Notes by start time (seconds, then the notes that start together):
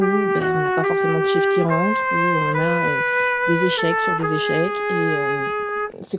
0.00 G4
0.41 F#4
0.83 G4
1.69 C5
2.54 B4
3.77 A4
4.22 G#4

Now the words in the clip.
où ben, on n'a pas forcément de chiffres qui rentrent, où on a euh, des échecs sur des échecs. Et c'est